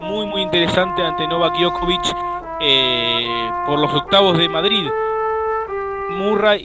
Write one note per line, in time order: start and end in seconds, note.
0.00 0.80 D#4
0.80 2.42 F4
2.42 3.23 E4
3.23 4.04 F4
4.07 4.85 G4
4.85 5.66 A4
5.68 6.46 G4